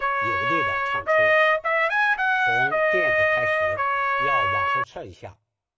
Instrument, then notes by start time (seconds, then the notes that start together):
trumpet
0.00 C#5
1.06 D#5
1.64 E5
1.89 G#5
2.17 F#5
2.71 D#5
3.77 C#5